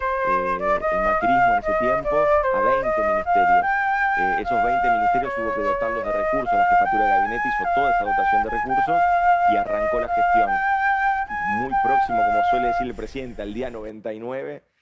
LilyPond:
\new Staff \with { instrumentName = "flute" } { \time 4/4 \tempo 4 = 149 c''4. d''8 dis''4 f''4 | dis''4 d''4 c''4 dis''4 | f''4 g''2 f''4~ | f''4 cis''2 dis''4 |
f''4 g''4 gis''4 f''4 | g''4 gis''8 g''8 f''2 | dis''4 f''4 g''2 | gis''4 g''4 f''2 | }